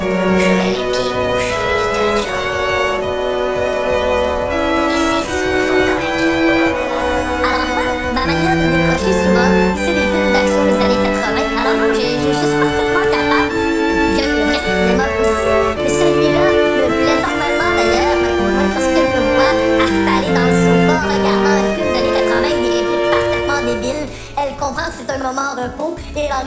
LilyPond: <<
  \new Staff \with { instrumentName = "violin" } { \time 4/4 \tempo 4 = 80 cis''4 dis''4 e''4 fis''4 | dis''2 e''4 fis''4 | g''4 fis''2 g''4 | a''4 g''8 fis''8 e''2 |
fis''4. g''8 a''4 fis''4 | e''4 d''4. e''8 f''4 | g''2. f''4 | dis''2 d''2 | }
  \new Staff \with { instrumentName = "violin" } { \time 4/4 ais'4 b'2 cis''4 | b'2~ b'8 ais'8 b'4~ | b'2.~ b'8 c''8~ | c''4 b'2 a'4~ |
a'2.~ a'8 d''8 | cis''4 a'2 d''4~ | d''4 c''4. ais'8 a'4 | ais'4 c''4 ais'2 | }
  \new Staff \with { instrumentName = "viola" } { \time 4/4 fis'2 gis'4 fis'4~ | fis'2 e'4 fis'4 | e'4 dis'2 e'4 | a4 d'2 cis'4 |
d'2 e'4 d'8 a'8~ | a'8 g'8 f'4. e'8 d'16 f'8.~ | f'4 e'8 d'8 e'4 c'4 | g'4 f'2. | }
  \new Staff \with { instrumentName = "cello" } { \time 4/4 fis4 b4 ais8 gis8 ais4 | b2 cis'4 dis'4 | e'4 b2 e4 | fis4 g2 a4 |
d4 d'4 cis'4 d'8 fis8 | a4 d4 d'8 c'8 ais8 a8 | ais8 g8 c'8 ais8 a8 g8 f4 | g4 a4 ais2 | }
>>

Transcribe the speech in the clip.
Je mets les pieds où je veux, décrocher souvent, c'est des films d'action des années 80. Alors non, je, suis parfaitement capable, et puis j'aime le vrai cinéma aussi, mais celui-là me plaît normalement d'ailleurs. Ma conjointe, lorsqu'elle me voit affalée dans le sofa, regardant un film des années 80 avec des répliques parfaitement débiles, elle comprend que c'est un moment repos et elle en